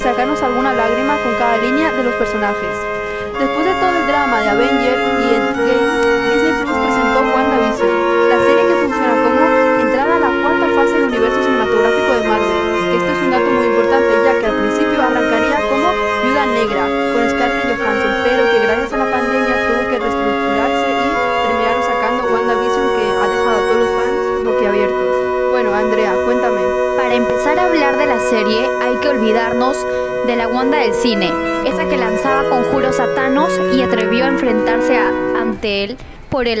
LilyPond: <<
  \new Staff \with { instrumentName = "violin" } { \time 4/4 \tempo 4 = 54 dis''2. f''4~ | f''4 fis''4 f''8 dis''8 cis''4 | c''4 ais'4 dis''2 | cis''4 dis''2 f''4 |
g''4 gis''4 f''2 | fis''2 dis''2~ | dis''1 | e''8 dis''4 cis''4. b'4 | }
  \new Staff \with { instrumentName = "trumpet" } { \time 4/4 c''2. cis''4 | gis'4 ais'4 c''4 ais'4 | a'4 ais'4 a'8 ais'8 c''4~ | c''8 ais'8 gis'8 ais'8 c''4 cis''4~ |
cis''4 dis''4 cis''2~ | cis''2 b'2~ | b'1~ | b'2~ b'8 ais'8 fis'4 | }
  \new Staff \with { instrumentName = "clarinet" } { \time 4/4 gis'1 | cis'2 c'4 f'4 | dis'4 f'4 fis'4 f'4~ | f'4 dis'4 gis'2 |
ais'4 gis'2. | fis'1~ | fis'1 | e'8 fis'8 gis'4 fis'8. e'16 dis'4 | }
  \new Staff \with { instrumentName = "bassoon" } { \time 4/4 gis2. cis4 | cis'8 c'8 ais4 a4 ais4 | c'4 cis'4 c'8 ais8 a8 f8 | ais4 c'4 gis4 cis'4 |
c'8 ais8 c'4 cis'4 b4 | ais2 b2~ | b2.~ b8 ais8 | gis8 fis8 e4 fis4 b,4 | }
>>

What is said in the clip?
sacarnos alguna lágrima con cada línea de los personajes. Después de todo el drama de Avenger y Endgame, Disney Plus presentó WandaVision, la serie que funciona como entrada a la cuarta fase del universo cinematográfico de Marvel, que esto es un dato muy importante ya que al principio arrancaría como Viuda Negra con Scarlett Johansson, pero que gracias a la pandemia tuvo que reestructurarse y terminaron sacando WandaVision que ha dejado a todos los fans boquiabiertos. Bueno, Andrea, cuéntame. Para empezar a hablar de la serie hay que olvidarnos de la Wanda del cine, esa que lanzaba conjuros satanos y atrevió a enfrentarse ante él por el